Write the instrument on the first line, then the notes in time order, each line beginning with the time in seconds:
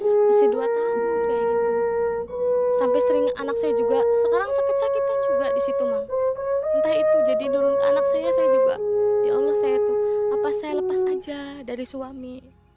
horn
0.00 G#4
0.53 A#4
2.29 B4
3.39 A#4
4.44 C#5
6.08 C5
6.35 C#5
6.62 D#5
7.43 C#5
8.22 C5
8.75 G#4
10.69 F#4